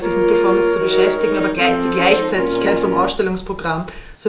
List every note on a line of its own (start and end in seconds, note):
0.00 0.78 A#3
0.00 0.77 F4
0.00 1.55 A#4
0.00 1.55 C#5
0.77 1.56 D#3
0.77 1.16 F#4
1.19 1.56 D#4
1.55 2.34 F3
1.55 1.95 C4
1.55 2.33 A4
1.55 2.33 C5
1.96 2.15 C#4
2.15 2.34 D#4
2.34 3.12 A#2
2.34 3.14 C#4
2.34 3.12 F4
2.34 3.15 A#4